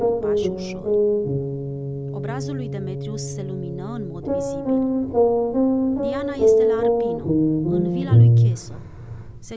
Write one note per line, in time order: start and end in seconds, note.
0.00 0.21 A#3
0.21 0.41 G#3
0.41 0.84 F#3
0.84 1.25 G#3
1.25 4.23 C#3
4.26 4.65 C#4
4.65 5.07 C4
5.13 5.53 A#3
5.53 5.96 C4
5.96 6.38 C#4
6.39 6.79 A3
6.79 7.21 A#3
7.25 7.64 D#3
7.64 8.07 F3
8.10 8.52 A#2